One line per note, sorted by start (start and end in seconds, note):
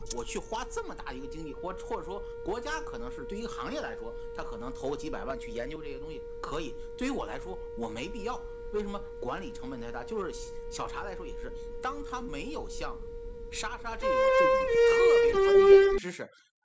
0.01 14.01 A#4
14.02 14.67 C5
14.67 15.32 A#4
15.32 15.98 G4